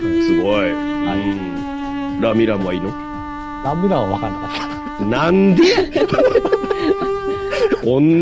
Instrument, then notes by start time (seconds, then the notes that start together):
viola
0.00 E4
0.45 D4
1.36 C#4
2.30 D4
5.96 G4